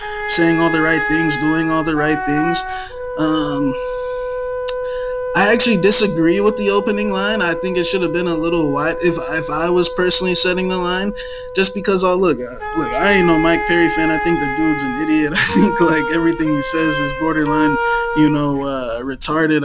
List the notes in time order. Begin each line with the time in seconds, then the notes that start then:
0.00 G#4
1.93 F#4
2.89 B4
12.60 G#4
15.48 A#4
16.44 C5
17.44 A#4